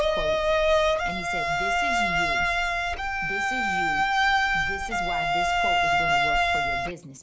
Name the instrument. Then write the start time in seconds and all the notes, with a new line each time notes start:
violin
0.00 D#5
0.98 F5
2.97 G5
4.90 F5